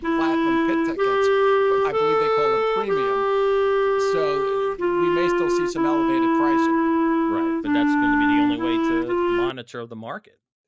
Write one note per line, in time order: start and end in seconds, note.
0.02 0.96 E4
0.96 1.90 G4
1.90 2.86 A4
2.87 4.77 G4
4.78 5.73 F4
5.73 7.63 E4
7.63 8.56 D4
8.56 9.04 E4
9.05 9.50 F4